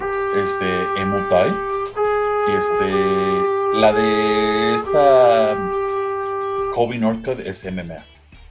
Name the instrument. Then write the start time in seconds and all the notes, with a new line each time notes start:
trombone
0.00 G4
1.96 G#4
2.89 G4
3.87 G#4
4.85 G4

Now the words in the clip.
este, Emutai. Y este, la de esta Kobe Northcutt es MMA,